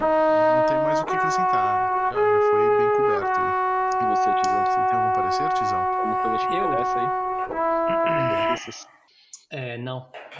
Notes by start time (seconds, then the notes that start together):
0.00 D#4
1.08 F#4
2.14 G#4
3.21 F#4
7.51 E4